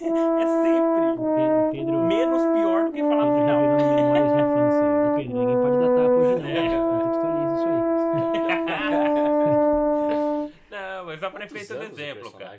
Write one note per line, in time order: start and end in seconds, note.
0.00 1.16 E4
1.16 1.74 D#4
1.77 2.92 E4
2.92 5.25 D4
5.26 6.42 B3
6.43 8.76 E4
8.77 10.52 D4